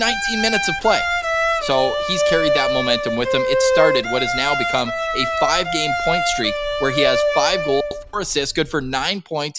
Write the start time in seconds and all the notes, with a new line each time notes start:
0.00 G5
0.84 F5
1.22 E5
1.61 D5
3.23 C5
4.03 F5
4.85 E5
5.64 F5
6.43 D5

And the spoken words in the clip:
19 minutes of play. So he's carried that momentum with him. It started what has now become a five game point streak where he has five goals, four assists, good for nine points.